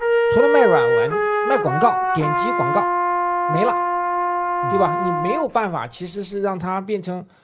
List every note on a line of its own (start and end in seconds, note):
0.00 1.09 A#4
1.10 1.65 G#4
1.66 2.20 F#4
2.21 5.48 F4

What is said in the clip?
除了卖软文、卖广告、点击广告，没了，对吧？你没有办法，其实是让它变成，